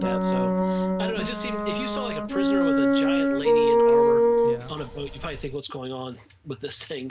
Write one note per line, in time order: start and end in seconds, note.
0.00 1.13 F#3
1.17 2.28 G#3
2.28 3.41 C#4
3.44 4.57 A#3